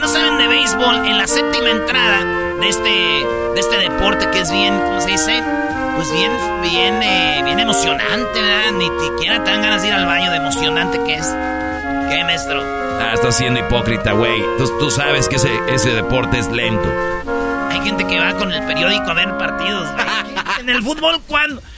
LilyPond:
<<
  \new Staff \with { instrumentName = "flute" } { \time 4/4 \tempo 4 = 94 ais'4 f''4 d''4 c''4~ | c''4 d''4 dis''4 f''4 | g''4. gis''4 fis''4 f''8~ | f''8 dis''4 cis''4 dis''4 f''8~ |
f''8 fis''2 f''4.~ | f''4. dis''4 cis''4 dis''8 | c''4 ais'4 c''4 cis''4 | dis''2 cis''2 | }
  \new Staff \with { instrumentName = "oboe" } { \time 4/4 f'2 ais'4 a'4 | c''4. ais'8 a'4 ais'4~ | ais'4 c''4. cis''8 gis'4 | ais'8 c''4 ais'4 gis'4.~ |
gis'8 ais'4 gis'2 cis''8~ | cis''2 c''4 ais'8 c''8 | a'4 f'4 a'4 f'4 | ais'4 gis'8 fis'8 f'2 | }
  \new Staff \with { instrumentName = "clarinet" } { \time 4/4 d'4 c'4 d'8 dis'8 f'4~ | f'2 dis'4 f'4 | dis'2 f'4 dis'8 f'8 | g'8 gis'8 fis'8 f'4 dis'4 cis'8~ |
cis'4. dis'4 cis'4 gis'8~ | gis'8 ais'4. f'4. fis'8 | f'8 dis'8 cis'4 f'4 cis'4~ | cis'4 c'4 gis2 | }
  \new Staff \with { instrumentName = "bassoon" } { \time 4/4 ais4 a4 ais4 f4 | a4 ais4 c'4 d'4 | dis'8 d'8 c'8 ais8 gis8 ais8 c'8 cis'8~ | cis'8 gis4 ais4 c'4 cis'8~ |
cis'8 ais4 c'4 cis'4. | c'8 ais8 gis8 g8 a8 ais4 dis8 | f4 ais,4 f4 ais8 gis8 | fis4 gis4 cis2 | }
>>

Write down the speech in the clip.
no saben de béisbol, en la séptima entrada de este, de este deporte que es bien, ¿cómo se dice? Pues bien, bien, eh, bien emocionante, ¿verdad? Ni siquiera te dan ganas de ir al baño de emocionante que es. ¿Qué, maestro? Ah, estás siendo hipócrita, güey. Tú, tú sabes que ese, ese deporte es lento. Hay gente que va con el periódico a ver partidos, güey. En el fútbol, ¿cuándo?